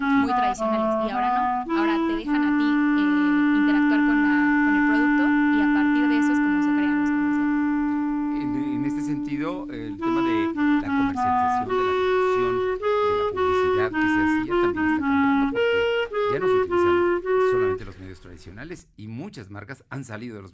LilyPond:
\new Staff \with { instrumentName = "clarinet" } { \time 4/4 \tempo 4 = 108 cis'8 b8 a4 b4 e'4 | d'1~ | d'1~ | d'1~ |
d'2 e'4 d'8 cis'8 | b4 fis'2 gis'4 | fis'4 dis'4 f'8 dis'8 cis'4 | ais'4 gis'8 fis'8 f'4 fis'4 | }